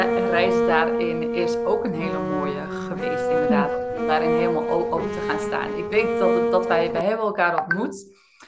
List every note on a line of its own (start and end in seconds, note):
0.00 2.00 A#3
2.00 2.99 F#3
2.99 3.96 B3
3.96 4.96 A#3
5.00 5.96 G#3
5.96 6.96 A#3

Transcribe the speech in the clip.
reis daarin is ook een hele mooie geweest, inderdaad. Hm. Om daarin helemaal open te gaan staan. Ik weet dat, het, dat wij, wij hebben elkaar ontmoet